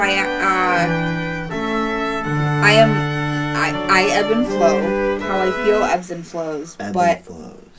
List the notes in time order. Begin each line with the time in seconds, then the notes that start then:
0.00 B3 D4 B4 G5
0.76 E3
1.49 A3 C#4 A4 E5
2.23 D3 D4 F#5
3.72 F#3 D5
4.44 G3 G4 C5
4.81 B4
5.20 G#3 B4 E5
5.55 B3